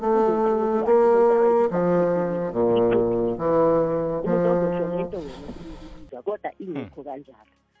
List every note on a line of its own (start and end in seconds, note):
0.00 0.85 A3
0.85 1.69 A#3
1.70 2.52 F3
2.52 3.36 A#2
3.38 4.22 E3
4.25 5.09 F3